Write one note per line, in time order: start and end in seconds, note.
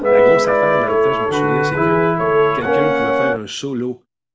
0.00 0.87 G#3
0.00 0.43 B3
0.00 0.87 B4
0.00 0.46 E5
0.43 1.30 E4
0.43 0.88 D5
0.87 1.29 A3
0.87 1.72 A4
0.87 1.31 C#5
1.29 1.73 D3
1.29 1.74 F#4
1.29 2.18 B4
1.72 2.19 E3
1.72 2.62 E4
1.72 2.15 G#4
2.17 2.62 A3
2.17 2.60 A4
2.17 2.61 C#5
2.61 3.36 A#3
2.61 3.36 C#4
2.61 3.36 C#5
2.61 3.36 F#5